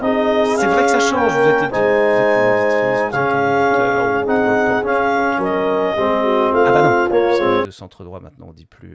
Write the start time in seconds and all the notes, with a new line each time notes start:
0.00 C4 D#4 G#4 D#5
0.56 C#4 F5
1.13 A#3 A#4 G5
1.70 G#3 D#4 C5 G#5
3.11 C#3 C#4 G#4 F5
3.71 C#4
4.26 C4 D#4 F#5
4.83 C#4 F5
5.37 F#3 A#4 D#5
5.96 G#3 C4 G#4
6.23 F#4
6.50 A3 F4 F5
7.09 A#3 C#5
7.38 G#3 C4